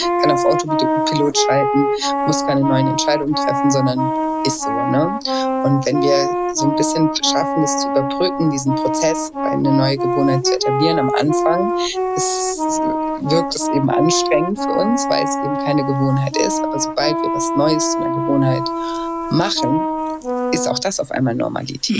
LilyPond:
\new Staff \with { instrumentName = "saxophone" } { \time 4/4 \tempo 4 = 92 f'4 dis'4 gis'4 cis'4 | dis'4 cis'4 dis'4 cis'4 | c'4 f'4 dis'4 cis'4~ | cis'4~ cis'16 dis'4 cis'8 dis'8 f'8. |
fis'16 gis'4 f'4 fis'4 dis'8.~ | dis'16 cis'8 dis'8 f'4 cis'4.~ cis'16~ | cis'4 dis'4 e'2~ | e'2 dis'4 b4 | }